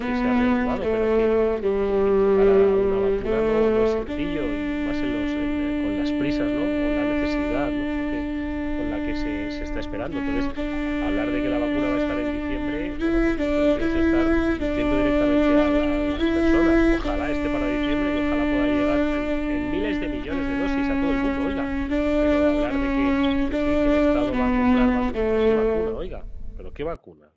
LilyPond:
\new Staff \with { instrumentName = "viola" } { \time 4/4 \tempo 4 = 74 b4 a4 g2 | a4 d'2.~ | d'1~ | d'8 cis'8 d'2. |
e'8 d'8 e'4 d'2 | e'4 d'2.~ | d'4 cis'2 d'4 | cis'4 d'4 b4 a4 | }